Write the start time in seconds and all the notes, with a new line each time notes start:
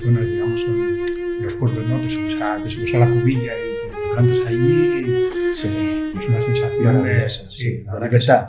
0.00 F4
1.66 D#4
2.76 F4
3.34 A#4
3.92 G#4
4.19 F#4
4.47 F4
5.03 F#4
5.32 F4
5.57 D#4
6.15 G#4